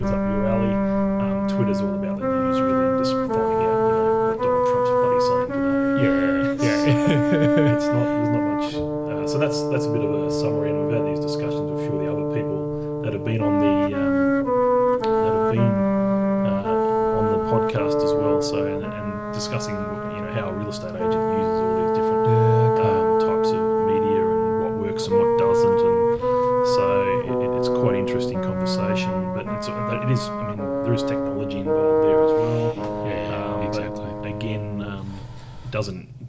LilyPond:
\new Staff \with { instrumentName = "bassoon" } { \time 4/4 \tempo 4 = 55 g2 c'4 a4 | b4 cis'4 d'2 | d1~ | d16 d'8 cis'8 b8 a8 g4 a8.~ |
a16 d4 gis2 a8.~ | a2. ais4 | b4 b,4 fis4 gis4 | cis4 dis4 gis,2 | }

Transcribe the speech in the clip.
it's up your alley. Um, Twitter's all about the news, really, and just finding out, you know, what Donald Trump's bloody saying today. Yeah. Yeah. it's not. There's not much. Uh, so that's that's a bit of a summary, and we've had these discussions with a few of the other people that have been on the um, that have been uh, on the podcast as well. So and, and discussing, you know, how a real estate agent uses all these different yeah. Okay. um, types of media and what works and what doesn't, and so it, it- it's quite interesting conversation. But it's it is. I mean, there is technology involved there as well. yeah. Um, exactly. But again, um, it doesn't